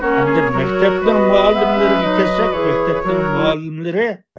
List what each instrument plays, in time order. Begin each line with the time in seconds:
0.00 bassoon A#3, clarinet C#4, oboe F#4, flute C#5
0.25 oboe G#4
0.52 bassoon F#3, clarinet F#4, oboe A#4
1.01 bassoon B3, oboe B4, flute D#5
1.52 bassoon G#3, clarinet B3, flute E5
1.77 clarinet C#4
2.01 bassoon F#3, clarinet D#4, flute D#5
2.30 clarinet F#4
2.51 bassoon E3, clarinet G#4, flute C#5
3.03 bassoon F#3, clarinet F#4, oboe A#4
3.31 clarinet E4